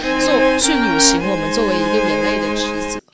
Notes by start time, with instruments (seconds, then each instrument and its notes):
0.00 cello C4, viola D#4, violin C5 G#5
0.61 cello A#3, viola C#4, violin A#4 G5
1.19 cello G#3, viola D#4, violin C5 G#5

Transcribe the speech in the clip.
做、去履行我们作为一个人类的职责。